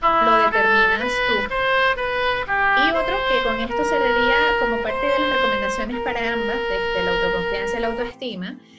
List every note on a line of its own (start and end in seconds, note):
0.02 0.51 E4
0.51 0.99 A4
0.99 1.48 B4
1.50 1.96 C5
1.96 2.45 B4
2.47 2.93 G4
2.93 3.67 C5
3.69 4.87 A#4
4.87 5.86 C5
5.92 8.11 A#4